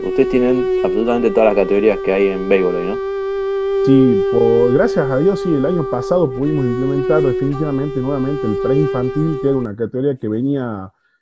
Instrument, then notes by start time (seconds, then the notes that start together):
viola
0.00 F#4
1.06 G4
6.43 F#4
7.52 G4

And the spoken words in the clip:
Ustedes tienen absolutamente todas las categorías que hay en béisbol ¿no? Sí, gracias a Dios, sí, el año pasado pudimos implementar definitivamente nuevamente el preinfantil, que era una categoría que venía